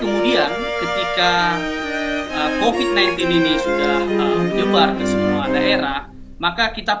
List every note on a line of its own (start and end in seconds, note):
0.00 1.37 A#3
0.00 0.45 F4
0.00 0.36 A#4
0.00 0.47 D5
0.36 0.46 C5
0.46 2.28 A#4
0.46 1.36 D5
0.46 1.37 F5
1.37 1.82 D#4
1.37 2.73 D#5
1.37 2.29 G5
1.82 2.27 D4
2.28 2.73 C4
2.28 2.71 D#4
2.28 2.72 G#5
2.71 3.18 A#3
2.71 3.16 F4
2.71 3.18 C#5
2.71 2.95 A#5
2.95 3.18 G#5
3.17 3.42 C4
3.17 3.62 E4
3.17 4.08 C5
3.17 3.64 G5
3.42 3.64 A#3
3.64 4.07 G#3
3.64 4.54 F4
3.64 4.06 F5
4.06 4.29 G3
4.06 4.49 G#4
4.06 4.96 D#5
4.33 4.50 F3
4.49 4.95 G3
4.49 4.73 B3
4.49 4.95 G4
4.73 5.19 C4
4.98 5.43 G2
4.98 5.43 F4
4.98 5.42 D5
5.23 5.43 B3
5.42 5.90 C3
5.42 5.88 C4
5.42 5.89 D#4
5.42 5.88 C5